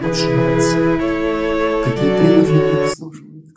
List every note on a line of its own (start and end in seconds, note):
0.00 0.99 E3
0.00 1.97 E4
0.00 0.99 G#4
0.00 0.99 B4
0.99 1.96 A3
0.99 2.94 A4
0.99 1.95 C#5
1.95 2.45 F#3
1.95 2.94 F#4
1.95 2.44 D5
2.47 2.94 D3
2.47 2.94 C#5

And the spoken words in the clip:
больше нарратива. Какие предложения обслуживают?